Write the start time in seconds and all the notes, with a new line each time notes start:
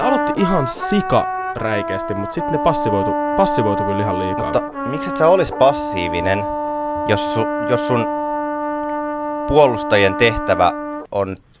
0.00 D4
0.37 E4
0.79 F#4
1.57 E4
2.36 D4
4.72 C#4
5.52 D4